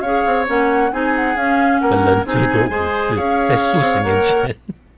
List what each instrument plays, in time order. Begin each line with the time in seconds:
0.00 bassoon C#4, clarinet G#4, oboe C#5, flute F5
0.26 bassoon C4
0.45 bassoon A#3, clarinet C#4, flute F#5
0.91 bassoon C4, clarinet D#4, oboe G#4, flute G#5
1.15 flute F#5
1.35 bassoon C#4, clarinet C#4, flute F5
1.79 bassoon A#3, oboe A#4, flute F#5
2.24 bassoon C4, clarinet D#4, oboe G#4, flute G#5
2.69 bassoon G#3, clarinet G#4, oboe C5
3.15 bassoon C#4, oboe C#5, flute F5
3.80 bassoon C4
4.03 bassoon A#3, clarinet A#4, flute F#5